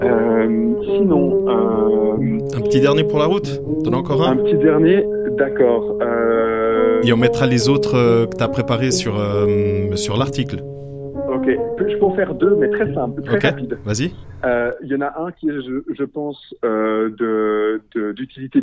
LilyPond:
\new Staff \with { instrumentName = "tuba" } { \time 4/4 \tempo 4 = 140 gis2 g8 f8 g4 | gis4 cis4 gis2 | cis8 dis8 f8 g8 gis2~ | gis2~ gis8. cis'4 b16~ |
b8. ais4 gis4 fis4 cis'16~ | cis'8. fis4 gis2 cis16~ | cis2 cis'8 c'8 ais8 gis8 | fis4 gis4 cis2 | }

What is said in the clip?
Sinon, Un petit dernier pour la route? T'en as encore un un petit dernier, d'accord. Euh, Et on mettra les autres euh, que t'as préparés sur euh, sur l'article. ok, je peux en faire deux, mais très simple, très Ok. rapide. Vas-y. Euh, Il y en a un qui est, je, je pense, euh, de de- d'utilité